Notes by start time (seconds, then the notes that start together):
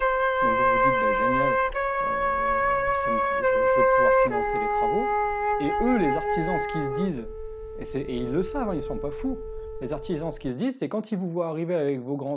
0.00 C5
1.74 C#5
3.42 C5
4.29 G#4
7.07 A4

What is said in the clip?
Donc vous vous dites, bah, génial, euh, je, vais pouvoir financer les travaux. Et eux, les artisans, ce qu'ils se disent, et, et ils le savent, hein, ils sont pas fous. Les artisans, ce qu'ils se disent, c'est quand ils vous voient arriver avec vos grands